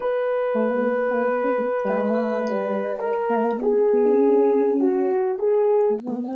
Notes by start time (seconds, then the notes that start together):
0.00 B4
2.99 A#4
3.62 G#4
4.79 F#4
5.38 G#4